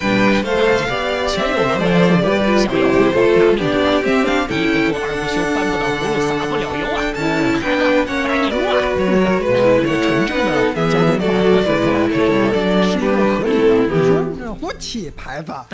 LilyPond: <<
  \new Staff \with { instrumentName = "violin" } { \time 4/4 \tempo 4 = 134 g''4 f''2 e''4 | d''2 c''2 | d''4 e''8 f''8 g''4 fis''4~ | fis''2.~ fis''8 g''8 |
a''4 g''4 fis''8 e''8 d''4 | cis''4 b'4 fis''2 | e''4 d''2 cis''4 | d''4 b'4 a'4 g'4 | }
  \new Staff \with { instrumentName = "violin" } { \time 4/4 b'4 c''4 d''4. c''8~ | c''4 b'4 g'4 a'4 | g'2 a'2~ | a'1~ |
a'4 b'4 cis''4 b'4~ | b'8 ais'8 b'4 cis''4 b'8 a'8 | gis'4 a'4 b'4 a'4~ | a'4 g'4 e'2 | }
  \new Staff \with { instrumentName = "viola" } { \time 4/4 d'4 a'4 g'4. a'16 ais'16 | a'4 g'8 f'8 e'4 f'4 | d'4 c'8 d'8 e'4 d'4~ | d'1 |
e'4 d'4 cis'4 fis'4~ | fis'4. e'4. dis'4 | b4 fis'4 e'2 | d'2 c'4 b4 | }
  \new Staff \with { instrumentName = "cello" } { \time 4/4 g4 a4 b4 c'4 | f4 g4 c4 a4 | b4 c'4 cis'4 d'4~ | d'4 d2 d'4 |
cis'4 b4 ais4 b4 | fis4 gis4 a4 b4 | e4 fis4 gis4 a8 g8 | fis4 g4 a4 e4 | }
>>